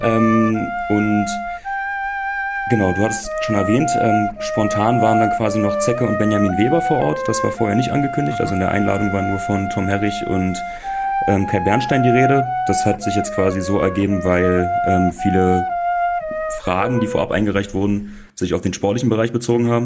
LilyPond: \new Staff \with { instrumentName = "flute" } { \time 4/4 \tempo 4 = 111 d''4 f''2 g''4~ | g''2 dis''4 f''4 | dis''4 f''4 d''4 dis''4 | fis''4 c''4 f''2~ |
f''1 | g''4 gis''4 f''4 fis''4 | f''8 dis''8 cis''4 dis''4 f''4 | fis''4 f''4 dis''8. cis''16 b'4 | }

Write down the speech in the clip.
Ähm, und Genau, du hattest schon erwähnt, ähm, spontan waren dann quasi noch Zecke und Benjamin Weber vor Ort. Das war vorher nicht angekündigt. Mhm. Also in der Einladung war nur von Tom Herrich und ähm, Kai Bernstein die Rede. Das hat sich jetzt quasi so ergeben, weil ähm, viele Fragen, die vorab eingereicht wurden, sich auf den sportlichen Bereich bezogen haben.